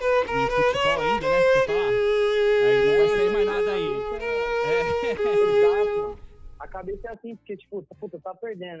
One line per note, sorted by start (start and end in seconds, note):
0.00 0.24 B4
0.27 0.49 A#4
0.49 0.73 B4
0.73 0.96 C#5
0.96 1.20 A#4
1.21 1.67 C5
1.67 4.19 G#4
4.19 5.15 A#4
5.16 6.12 G#4